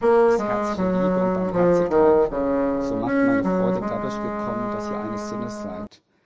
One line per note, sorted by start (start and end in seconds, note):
0.01 0.38 A#3
0.38 0.76 G#3
0.77 1.52 F#3
1.52 1.89 F3
1.89 2.27 D#3
2.30 3.04 C#3
3.04 3.42 C#4
3.43 3.80 F#3
3.80 5.87 G#3